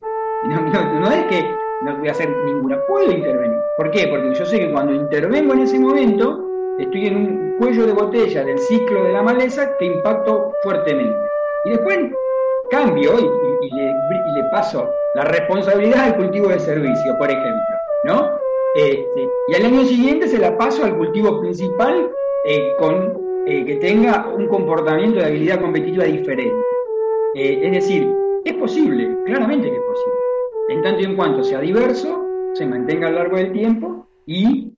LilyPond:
\new Staff \with { instrumentName = "horn" } { \time 4/4 \tempo 4 = 57 a'2 b'8 cis''8 d''4~ | d''4 g'4 fis'2 | b'4 cis''4 d''4. c''8 | b'4 e''4 d''2 |
e''4 d''8 c''8 b'4 a'4~ | a'8 b'8 cis''4 fis'8 gis'8 ais'4 | fis'4 b'8 a'8 g'4 fis'4 | b'4 a'8 g'8 fis'2 | }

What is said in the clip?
No, no, es que no voy a hacer ninguna, puedo intervenir. ¿Por qué? Porque yo sé que cuando intervengo en ese momento, estoy en un cuello de botella del ciclo de la maleza que impacto fuertemente. Y después cambio y, le, paso la responsabilidad al cultivo de servicio, por ejemplo, ¿no? Este, y al año siguiente se la paso al cultivo principal eh, con eh, que tenga un comportamiento de habilidad competitiva diferente. Eh, es decir, es posible, claramente que es posible. En tanto y en cuanto sea diverso, se mantenga a lo largo del tiempo y